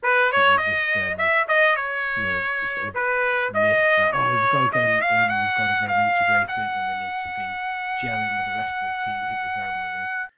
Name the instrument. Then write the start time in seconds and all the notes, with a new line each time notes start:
trumpet
0.03 B4
0.32 C#5
0.57 D#5
1.17 E5
1.48 D#5
1.76 C#5
2.94 B4
3.54 D#5
4.12 C#5
4.72 D#5
5.01 F5
5.28 F#5
5.88 F5
6.48 F#5